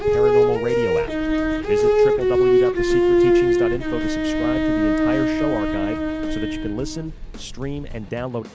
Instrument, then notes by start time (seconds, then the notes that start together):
viola
0.00 G#4
0.55 A#4
1.08 D#4
1.63 G#4
2.19 F#4
2.74 F4
3.79 D#4